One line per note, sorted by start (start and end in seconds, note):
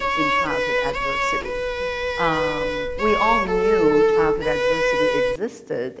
0.00 0.46 C#5
0.46 0.94 B4
0.94 1.42 C#5
1.44 2.98 B4
2.98 3.46 C#5
3.46 4.41 A4
4.41 5.36 B4